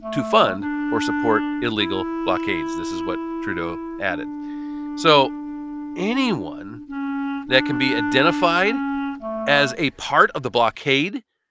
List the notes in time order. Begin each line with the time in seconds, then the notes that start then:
0.00 A3
0.58 D4
1.76 E4
4.03 D4
6.87 C#4
7.46 D4
8.60 C#4
9.18 A3